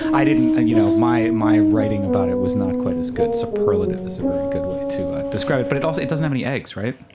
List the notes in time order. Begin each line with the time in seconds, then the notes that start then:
0.00 D#4
0.72 E4
1.39 D#4
1.76 C#4
2.06 B3
3.17 A#3
3.51 G#3
3.84 F#3
4.21 C#4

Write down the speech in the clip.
I didn't. You know, my my writing about it was not quite as good. Superlative is a very good way to uh, describe it. But it also it doesn't have any eggs, right?